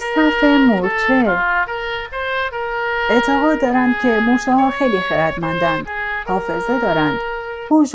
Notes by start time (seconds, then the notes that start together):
0.00 A#4
0.82 A4
1.25 F4
1.66 A#4
2.12 C5
2.51 A#4
3.72 G#4
4.57 C#5
5.41 C5
5.85 G#4
6.26 A#4